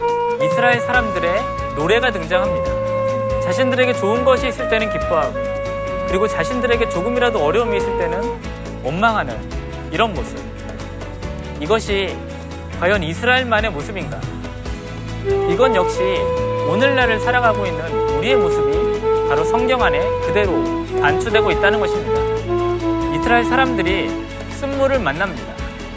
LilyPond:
\new Staff \with { instrumentName = "saxophone" } { \time 4/4 \tempo 4 = 79 ais'8 c''8 cis''2 c''4~ | c''4 cis''4 dis''4 cis''4~ | cis''2 ais'4 b'4~ | b'1~ |
b'1 | g'8 a'8 b'2~ b'8 a'8 | gis'4 a'4 b'4 e'8 fis'8 | gis'4 a'8 f'8 e'2 | }